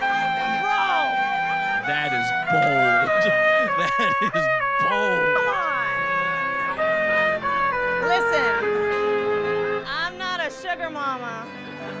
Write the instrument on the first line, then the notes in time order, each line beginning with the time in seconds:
trumpet
0.00 G5
1.83 F#5
2.46 F5
3.06 D#5
3.67 C#5
4.32 D#5
4.60 C#5
4.90 B4
5.52 C#5
6.77 D#5
7.41 C#5
7.71 B4
8.02 A#4
8.61 G#4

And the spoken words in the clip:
Bro, That is bold. That is bold. come on. Listen, I'm not a sugar mama.